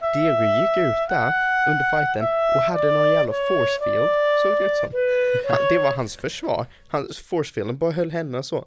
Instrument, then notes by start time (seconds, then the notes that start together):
clarinet
0.00 E5
1.08 F#5
2.19 E5
2.72 D5
3.28 C#5
3.79 D5
4.92 B4
5.43 C#5